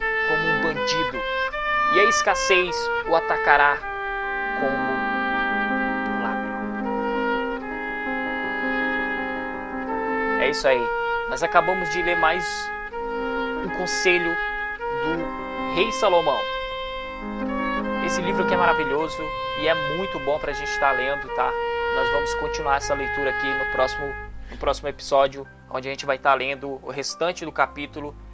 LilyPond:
\new Staff \with { instrumentName = "oboe" } { \time 4/4 \tempo 4 = 79 a'4 b'8 c''8 d''4 c''8 ais'8 | a'4 g'2.~ | g'4 ais'4 gis'2~ | gis'4 a'4 ais'4 gis'4~ |
gis'4 ais'4 gis'4. ais'8 | c''2. cis''8 c''8 | ais'4 c''2 gis'4 | ais'2 gis'2 | }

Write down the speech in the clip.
como um bandido, e a escassez o atacará como um ladrão. É isso aí. Nós acabamos de ler mais um conselho do Rei Salomão. Esse livro aqui é maravilhoso e é muito bom para a gente estar tá lendo, tá? Nós vamos continuar essa leitura aqui no próximo, no próximo episódio, onde a gente vai estar tá lendo o restante do capítulo.